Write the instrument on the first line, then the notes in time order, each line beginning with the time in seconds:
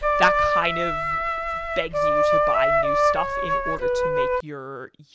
flute
0.01 D5
0.61 E5
1.92 D5
2.53 E5
2.82 D5
3.14 C#5
3.80 B4